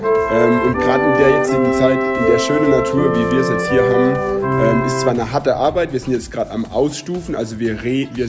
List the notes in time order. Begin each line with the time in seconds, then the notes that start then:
0.00 A3 E4 A4 C5
0.73 B3 D4 G4 D5
1.47 C4 E5
2.19 A3 A4
2.95 F3 D5
3.65 G3 B3 G4
4.39 C3 E4 C5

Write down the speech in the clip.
und gerade in der jetzigen Zeit, in der schönen Natur, wie wir es jetzt hier haben, ähm, ist zwar eine harte Arbeit, wir sind jetzt gerade am Ausstufen, also wir, wir